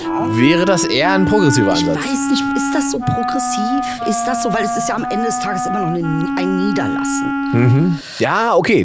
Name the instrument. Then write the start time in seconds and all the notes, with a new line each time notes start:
clarinet
0.00 E4
1.00 D4
1.99 C#4
2.98 B3
3.97 A#3
4.99 B3
6.00 C#4